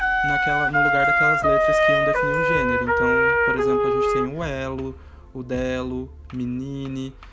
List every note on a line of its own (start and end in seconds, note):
0.00 0.71 F#5
0.72 1.43 F5
1.43 2.14 D#5
2.14 2.85 B4
2.87 3.57 A#4
3.57 4.29 G#4